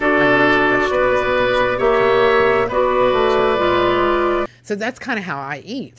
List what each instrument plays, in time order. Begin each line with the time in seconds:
0.00 bassoon D4, clarinet F#4, oboe A4, flute D5
0.90 bassoon B3, oboe B4
1.77 bassoon A#3, clarinet G4, oboe C#5, flute E5
2.68 bassoon B3, clarinet F#4, oboe B4, flute D5
3.12 bassoon A3
3.57 bassoon G#3, clarinet F4